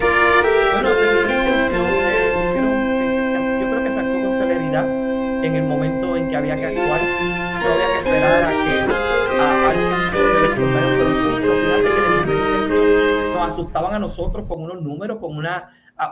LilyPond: <<
  \new Staff \with { instrumentName = "oboe" } { \time 4/4 \tempo 4 = 142 d''4 e''4 f''4 g''4 | a''2 g''2~ | g''1~ | g''1 |
a''2 ais''4 gis''4 | g''4 f''4 dis''8 d''8 dis''4 | d''4 c''4 dis''4 c''4 | d''4 dis''4 c''2 | }
  \new Staff \with { instrumentName = "violin" } { \time 4/4 ais'2 c''2~ | c''1~ | c''1~ | c''1~ |
c''2 cis''4 c''4 | ais'8 dis''8 c''2. | b'4 g'2 gis'4~ | gis'4 ais'4 gis'2 | }
  \new Staff \with { instrumentName = "cello" } { \time 4/4 f'4 g'4 f'4. e'8 | f'2 e'2~ | e'1~ | e'1 |
f'2. dis'8 f'8 | g'4 gis'4 g'4 gis'8 f'8 | d'8 dis'16 f'16 dis'2. | f'4 dis'2. | }
  \new Staff \with { instrumentName = "tuba" } { \time 4/4 ais4 a8 g8 a4 c'4 | f8 g8 a8 f8 c'2~ | c'1~ | c'1 |
f'4 f4 ais4 c'8 d'8 | dis'8 c'8 gis8 ais8 c'4 f4 | g4 c4 c'8 ais8 gis4 | g8 f8 g4 gis2 | }
>>